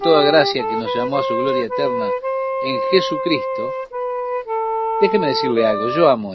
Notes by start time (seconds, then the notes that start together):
0.00 G4
0.57 A4
0.82 B4
1.10 C5
1.68 B4
2.21 C5
3.90 B4
4.44 A4
5.54 D5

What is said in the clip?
toda gracia que nos llamó a su gloria eterna en Jesucristo, déjeme decirle algo, yo amo